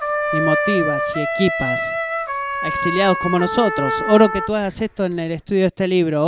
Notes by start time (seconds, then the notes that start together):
0.00 D5
1.13 E5
2.26 C#5
3.39 A4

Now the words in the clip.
y motivas y equipas exiliados como nosotros. Oro que tú hagas esto en el estudio de este libro.